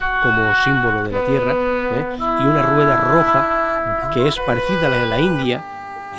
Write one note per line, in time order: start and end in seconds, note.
0.00 1.08 F#4
1.11 2.18 B3
2.18 4.36 E4
4.36 5.45 B4